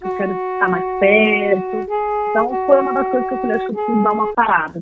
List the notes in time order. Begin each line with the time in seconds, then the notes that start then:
0.01 F#4
1.86 G#4
2.47 F#4
3.72 G#4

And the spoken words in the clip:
que eu quero estar mais perto. Então, foi uma das coisas que eu falei, acho que eu preciso dar uma parada,